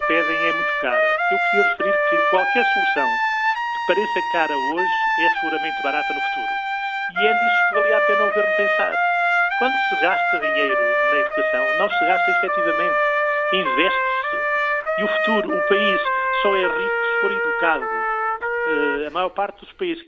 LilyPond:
\new Staff \with { instrumentName = "trumpet" } { \time 4/4 \tempo 4 = 101 d''4. dis''8 f''4 d''4 | g''4 a''4 ais''2 | a''4 g''2. | f''4 d''4 dis''4 f''4 |
g''4 f''8 dis''8 d''4 dis''4 | f''4 d''2 c''4 | d''4 dis''4 d''4 c''4 | ais'2 a'4 ais'4 | }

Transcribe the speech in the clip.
pedem é muito cara. Eu queria referir que qualquer solução que pareça cara hoje é seguramente barata no futuro. E é nisso que valia a pena o Governo pensar. Quando se gasta dinheiro na educação, não se gasta efetivamente. Investe-se. E o futuro, o país só é rico se for educado. Uh, a maior parte dos países